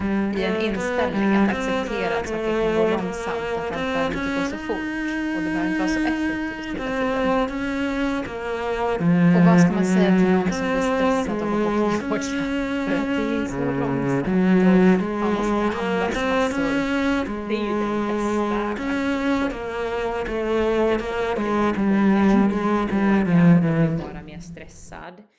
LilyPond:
\new Staff \with { instrumentName = "cello" } { \time 4/4 \tempo 4 = 80 g8 a8 b8 g8 c'8 ais8 a4 | ais4 c'8 cis'8 dis'2~ | dis'4 c'4 cis'4 ais4 | f4 fis4 c'4 gis4 |
cis'2 cis4 fis4 | gis4 ais8 c'8 cis'4 gis4~ | gis4 cis'4 ais4 a4 | ais8 gis8 g4 gis8 g8 f8 e8 | }